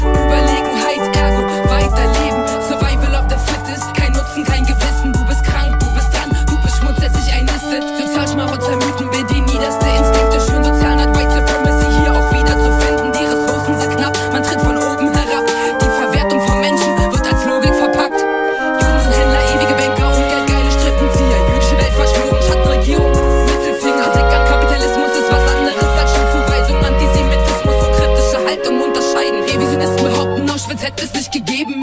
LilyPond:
<<
  \new Staff \with { instrumentName = "clarinet" } { \time 4/4 \tempo 4 = 63 d''2 e''4 fis''4~ | fis''1~ | fis''2 e''4 fis''4~ | fis''1 |
g''4 ais''4 gis''4 g''4 | fis''4 f''8 dis''2~ dis''8 | cis''4 f''4 fis''4 f''4 | dis''2 cis''2 | }
  \new Staff \with { instrumentName = "horn" } { \time 4/4 a'4 b'4 a'2~ | a'1~ | a'4 b'4 a'2~ | a'1 |
ais'8 c''8 d''4 c''4 ais'8 dis''8 | c''4 cis''2 c''4 | gis'4 cis''2.~ | cis''4 c''4 gis'4 ais'4 | }
  \new Staff \with { instrumentName = "saxophone" } { \time 4/4 fis'4 g'4 cis'4 d'4~ | d'1~ | d'2 cis'4 d'4~ | d'1~ |
d'4 g'8 f'8 dis'8 f'8 g'8 dis'8 | gis'2 ais'4 gis'8 fis'8 | f'4 gis'4 fis'4 gis'4 | ais'4 gis'8. fis'16 f'4 fis'4 | }
  \new Staff \with { instrumentName = "bassoon" } { \time 4/4 d'4 g4 a4 d4~ | d1 | d'4 b4 a4 d'4~ | d'4 d2 d'4 |
ais8 a8 g4 c'8 d'8 dis'8 c'8 | gis4 cis'4 fis4 gis4 | cis4 b4 ais4 gis4 | fis4 gis4 cis4 fis4 | }
>>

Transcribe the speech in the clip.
Überlegenheit, ergo weiterleben. Survival of the fittest, kein Nutzen, kein Gewissen. Sozialschmarotzer die niederste Instinkte. Schön Sozialneid, White Supremacy hier auch wieder zu finden. Die Ressourcen sind knapp, man tritt von oben herab. Die Verwertung von Menschen wird als Logik verpackt. Juden sind Händler, ewige Banker und geldgeile Strippenzieher. Jüdische Weltverschwörung, Schattenregierung, Mittelfinger. Kritik an Kapitalismus ist was anderes als Schuldzuweisung. Antisemitismus und kritische Haltung unterscheiden. Revisionisten behaupten, Auschwitz hätte es nicht gegeben.